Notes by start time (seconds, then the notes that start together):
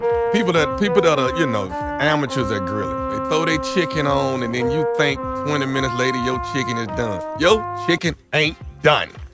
0.00 A#3
0.57 C4
0.83 B3
1.14 C4
1.68 D4
2.27 C4
4.57 A#3
5.14 C4
5.71 F4
6.86 D#4
7.41 F4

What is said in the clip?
People that people that are you know amateurs at grilling, they throw their chicken on, and then you think 20 minutes later your chicken is done. Your chicken ain't done.